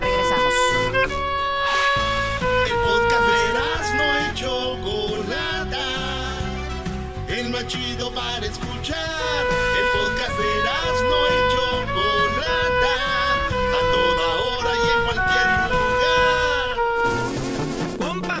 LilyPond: \new Staff \with { instrumentName = "oboe" } { \time 4/4 \tempo 4 = 111 b'4.~ b'16 c''16 cis''2~ | cis''8 b'8 ais'2 gis'4 | fis'1~ | fis'1~ |
fis'4 b'2 cis''4 | b'2 cis''4 b'4 | cis''4 b'2 ais'4 | fis'4 b'2 ais'4 | }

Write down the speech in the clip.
Regresamos. El podcast de no hecho Chocolata. El más chido para escuchar. El podcast de no hecho Chocolata. A toda hora y en cualquier lugar. Compa,